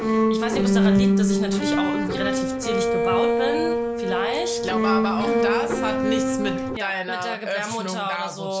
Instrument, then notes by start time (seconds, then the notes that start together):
double bass
0.00 A3
0.55 G3
1.58 D4
2.12 C4
2.62 A#3
4.70 A3
5.20 A#3
5.72 C4